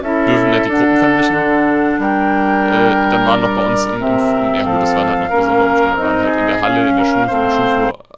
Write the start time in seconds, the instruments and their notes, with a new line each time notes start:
0.00 bassoon C#4, clarinet E4, oboe A4, flute E5
0.67 bassoon D4, clarinet D4, flute F#5
1.31 bassoon D3
1.98 bassoon G3, oboe A#4, flute G5
3.31 flute D5
3.97 bassoon C3, clarinet C4, flute E5
4.64 bassoon F3, oboe A4, flute F5
5.29 bassoon A#3, clarinet C#4, oboe A#4
5.94 bassoon C4, clarinet D#4, flute D#5
6.25 oboe G#4
6.60 bassoon C#4, clarinet C#4, flute F5
6.97 oboe A#4
7.26 bassoon A3, clarinet C4, oboe C5